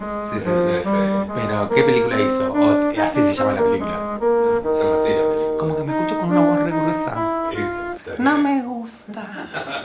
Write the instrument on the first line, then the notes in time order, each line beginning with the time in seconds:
bassoon
0.00 G#3
0.44 F3
0.84 G3
1.27 G#3
1.68 A#3
2.09 C4
2.52 D4
2.95 D#4
3.13 D4
3.36 C4
3.56 A#3
3.79 G#3
4.19 A#3
4.62 D#3
5.86 D#4
6.28 D4
6.69 D#4
7.14 E4
7.54 F4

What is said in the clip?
Sí, sí, sí. Este, Pero, ¿qué película hizo? O t- así se llama la película. No, se llama así la película. Como que me escucho con una voz re gruesa. Está- No me gusta.